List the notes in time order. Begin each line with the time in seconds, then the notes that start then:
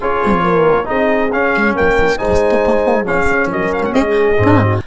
0.00 C#4 F4 G#4 C#5
0.24 C4
0.43 A#3 A#4
0.85 C4 D#4 G#4 D#5
1.32 C#4 F5
1.75 A#3 A#4 G5
2.17 G#3 D#4 C5 G#5
3.05 C#4 G#4 F5
3.51 F#3 A#4 D#5
3.73 F5
3.84 F#5
3.93 G#3 G#4 D#5
4.37 G#2 C4
4.61 F#4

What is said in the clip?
あの、いいですし、コストパフォーマンスっていうんですかね、が